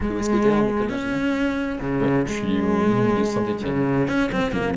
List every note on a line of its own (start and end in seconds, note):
0.01 0.89 G#3
0.89 1.79 C#4
1.80 2.26 C#3
2.27 3.63 G#3
3.64 4.07 C#3
4.07 4.30 C#4
4.31 4.52 C4
4.52 4.74 A#3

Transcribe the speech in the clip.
de où est-ce que tu es en école d'ingénieur? Ouais, je suis aux mines de Saint-Étienne. Donc euh,